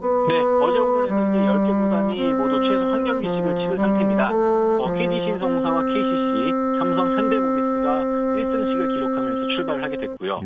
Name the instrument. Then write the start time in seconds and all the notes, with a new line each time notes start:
bassoon
0.00 B3
1.08 G3
2.15 C4
3.22 F3
3.75 G3
4.27 A3
4.84 F3
5.39 C4